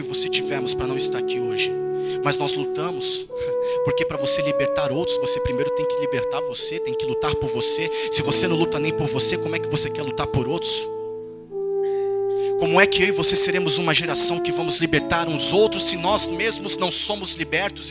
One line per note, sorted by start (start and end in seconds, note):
0.00 3.29 F#4
3.29 4.11 B4
4.11 4.94 C#5
4.94 6.58 B4
6.59 11.50 A4
11.50 13.97 G4
13.97 14.79 F4
14.80 16.44 E4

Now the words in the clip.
e você tivemos para não estar aqui hoje? Mas nós lutamos, porque para você libertar outros, você primeiro tem que libertar você, tem que lutar por você. Se você não luta nem por você, como é que você quer lutar por outros? Como é que eu e você seremos uma geração que vamos libertar uns outros se nós mesmos não somos libertos,